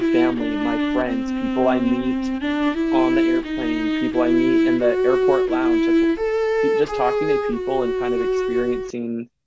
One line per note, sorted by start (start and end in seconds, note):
0.00 0.34 E4
0.38 1.04 D4
1.04 2.40 C4
2.40 2.74 D4
2.74 3.42 E4
3.44 4.12 D#4
4.13 4.79 E4
4.79 5.48 F#4
5.49 6.16 E4
6.16 6.85 A4
6.87 7.52 G#4
7.52 8.89 F#4